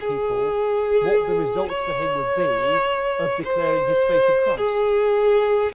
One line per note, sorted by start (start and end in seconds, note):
0.00 1.68 G#4
1.68 3.41 C#5
3.44 4.57 C5
4.57 5.72 G#4